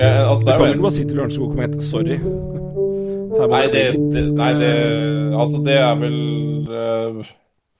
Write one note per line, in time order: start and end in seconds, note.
0.00 0.55 A2
0.55 1.92 D3
1.92 2.19 E3
2.21 2.74 F#3
2.74 3.30 G3
3.30 3.85 A3
3.90 6.66 D3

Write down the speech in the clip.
Altså, Du det kan jo ikke bare si til Lørenskog Komet sorry. Her må Nei, det det, det, nei, det Eh, Altså, det er vel øh,